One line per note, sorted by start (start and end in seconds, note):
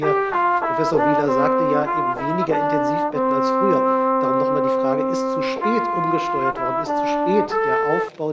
0.02 0.32 G4
0.32 0.62 F4
0.62 0.93 E4
0.96 1.26 D4
1.26 1.85 C4
1.85 2.16 F4
2.17 2.49 E4
2.51 3.12 D4
3.12 5.61 C4
5.61 6.54 F4
6.55 6.86 E4
6.86 7.49 D4
7.50 8.09 A4